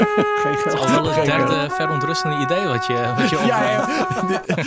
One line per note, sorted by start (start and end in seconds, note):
0.00 0.81 G#4
0.81 1.03 E4
1.06 1.27 D#4
1.27 1.68 C#4
1.68 4.45 F#4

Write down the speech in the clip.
geen het geld. is al wel het Geen derde verontrustende idee wat je, wat je Ja, ja.